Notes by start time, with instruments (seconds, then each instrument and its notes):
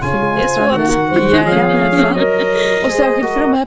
0.00 tuba C#3, trombone F4, horn C#5, trumpet G#5
0.35 horn C5
0.71 tuba D#3, trombone F#4, horn A#4, trumpet F#5
1.07 horn C5
1.41 tuba F3, trombone G#4, horn C#5, trumpet F5
2.14 tuba F#3, trombone A#4, trumpet D#5
2.84 tuba G#3, trombone G#4, horn C5
3.21 trombone F#4, horn A#4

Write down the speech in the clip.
förlåtande. Det är svårt. Jajamensan. Och särskilt för de här